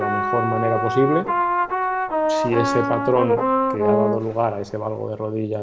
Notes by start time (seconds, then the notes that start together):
0.00 F#4
1.27 F4
1.70 F#4
2.10 D#4
2.52 C#4
3.17 C4
3.26 A#3
3.39 C4
3.78 G#3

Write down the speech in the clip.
la mejor manera posible. Si ese patrón que ha dado lugar a ese valgo de rodilla